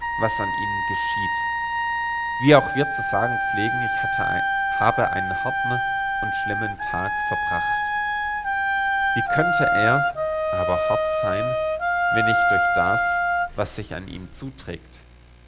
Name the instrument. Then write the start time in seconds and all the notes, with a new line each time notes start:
clarinet
0.00 A#5
2.52 G5
6.78 G#5
8.44 G5
9.27 F5
10.14 D#5
11.79 F5